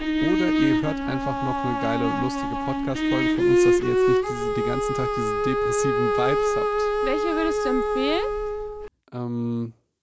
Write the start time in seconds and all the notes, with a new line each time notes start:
0.00 D#4
0.82 C#4
2.95 D#4
3.38 F4
3.82 F#4
4.23 G#4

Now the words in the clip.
Oder ihr hört einfach noch eine geile, lustige Podcast-Folge von uns, dass ihr jetzt nicht diese, den ganzen Tag diese depressiven Vibes habt. Welche würdest du empfehlen? Ähm,